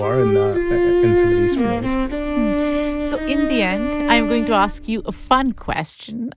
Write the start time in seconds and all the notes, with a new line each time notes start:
0.00 G4
0.53 F4
1.57 A#3
1.82 C4
2.10 D4
3.15 D#4
3.68 D4